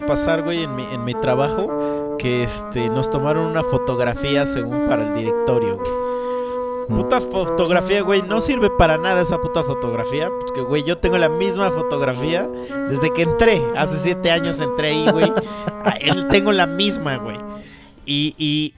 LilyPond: \new Staff \with { instrumentName = "bassoon" } { \time 4/4 \tempo 4 = 109 d'4 gis4 a4 d4 | gis4 a4. b4 cis'8~ | cis'8 d'4 ais4 b4.~ | b8 b,4 e8 fis8 gis8 e8 b8~ |
b1 | ais4 b4 b,4 cis'8 b8 | ais4 fis4 cis'8 b8 a4 | gis4 cis'2 gis4 | }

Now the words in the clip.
pasar, güey, en mi, en mi trabajo, que este, nos tomaron una fotografía según para el directorio, güey. Puta fotografía, güey. No sirve para nada esa puta fotografía. Porque, güey, yo tengo la misma fotografía desde que entré. Hace siete años entré ahí, güey. Ah, tengo la misma, güey. Y, y-